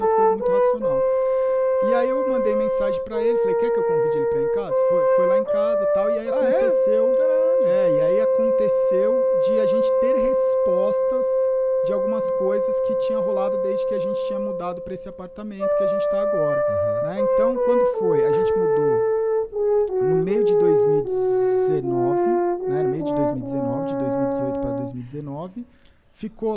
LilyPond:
\new Staff \with { instrumentName = "horn" } { \time 4/4 \tempo 4 = 77 a'8 b'8 c''2. | ais'2 c''4 d''4 | c''1~ | c''1~ |
c''1 | d''2 c''8 b'8 a'4~ | a'4 gis'8 fis'8 gis'4 fis'4 | f'4 fis'8 d'8 cis'2 | }